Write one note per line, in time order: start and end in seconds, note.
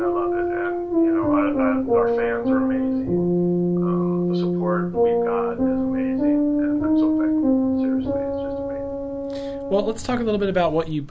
0.00 0.91 F4
0.91 1.22 E4
1.23 1.54 D4
1.54 1.85 C4
1.87 2.43 A#3
2.43 3.05 C4
3.07 4.92 F3
4.94 5.56 A#3
5.58 6.18 C4
6.18 6.80 D4
6.80 7.42 D#4
7.42 8.04 C4
8.05 9.90 C#4